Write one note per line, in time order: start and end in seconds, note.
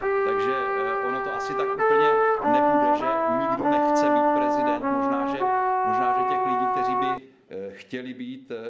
0.01 1.78 G4
1.78 2.38 A4
2.42 2.99 D4
2.99 3.59 E4
3.62 4.79 D4
4.79 5.39 C#4
5.39 7.18 F#4